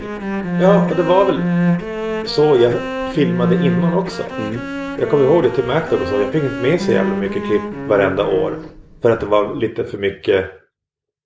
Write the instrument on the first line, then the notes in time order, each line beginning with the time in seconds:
cello
0.00 G#3
0.21 G3
0.43 F3
0.91 C4
1.35 F3
1.80 A3
2.25 A#3
2.72 C4
3.14 F3
4.09 A#3
4.29 C4
4.55 C#4
4.98 A3
5.44 A#3
5.87 C4
6.35 C#4
6.78 G3
7.26 G#3
7.72 C#3
8.16 D#3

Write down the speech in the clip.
Liksom. Ja, och det var väl så jag filmade innan också. Mm. Jag kommer ihåg det till MacDog och så. Jag fick inte med så jävla mycket klipp varenda år. För att det var lite för mycket